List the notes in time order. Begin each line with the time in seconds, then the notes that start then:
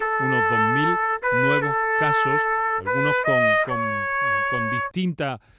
0.00 A4
1.22 B4
1.61 A4
2.85 B4
3.24 D#5
3.69 C#5